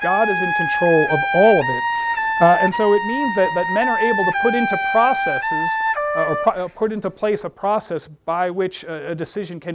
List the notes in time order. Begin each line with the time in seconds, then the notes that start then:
0.00 G#5
1.08 G5
1.61 A#5
2.15 A5
2.71 A#5
3.80 A5
4.33 G5
5.41 A5
5.95 D5